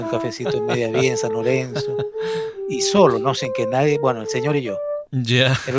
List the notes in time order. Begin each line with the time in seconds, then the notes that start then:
0.00 E4
0.40 G#4
0.83 A4
1.69 G#4
2.11 A4
2.53 G4
3.37 C5
3.81 A#4
4.21 A4
4.64 D5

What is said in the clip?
un cafecito en media vía en San Lorenzo. Y solo, no sin que nadie, bueno, el señor y yo. Era